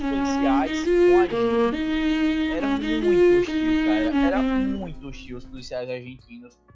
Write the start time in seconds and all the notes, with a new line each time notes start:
0.00 C#4
0.66 D#4
0.85 F4
1.31 A#3
1.72 D#4
2.59 C#4
2.81 D#4
3.02 F4
3.47 D#4
4.11 C#4
4.31 C4